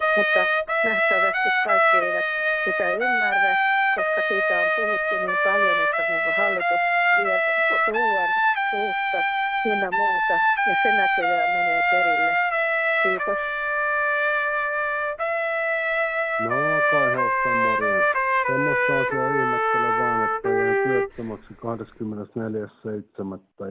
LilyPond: \new Staff \with { instrumentName = "trumpet" } { \time 4/4 \tempo 4 = 91 dis''4 e''4 fis''8 e''8 dis''4~ | dis''8 fis''8 g''4 dis''2 | d''4 e''4 f''4 e''4 | a''4 g''2 a''4 |
g''4 f''2 e''4 | d''2. e''4~ | e''4 d''4 c''4 d''8 c''8 | b'4 a'2 g'4 | }